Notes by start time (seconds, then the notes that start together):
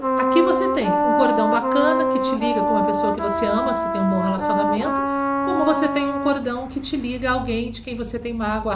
0.00 C4
0.81 D4
1.60 C4
2.39 D4
3.18 E4
4.39 D4
4.82 C#4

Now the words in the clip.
Aqui você tem um cordão bacana que te liga com uma pessoa que você ama, que você tem um bom relacionamento, como você tem um cordão que te liga a alguém de quem você tem mágoa,